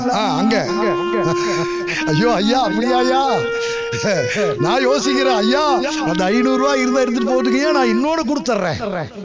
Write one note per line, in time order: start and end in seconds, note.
0.00 0.09 C4
0.09 0.20 A#3
0.20 0.63 C4
0.64 1.93 F4
1.93 2.37 D#4
2.37 2.58 C#4
2.59 2.81 D#4
2.82 3.23 F4
3.23 4.10 A#4
4.11 4.33 B4
4.35 4.55 G#4
4.55 4.76 F4
4.76 4.86 F#4
4.86 4.97 G#4
4.99 5.64 F#4
5.64 5.83 F4
5.83 6.27 D#4
6.27 7.14 G#4
7.14 7.25 F#4
7.28 7.36 F4
7.36 7.58 F#4
7.59 8.03 F4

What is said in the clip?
ஆ, அங்க. ஐயோ ஐயா அப்படியா ஐயா? நான் யோசிக்கிறேன் ஐயா அந்த ஐநூறு ரூபாய் இருந்தா எடுத்துட்டு போட்டுக்கீங்க நான் இன்னொன்னு கொடுத்துட்றேன்.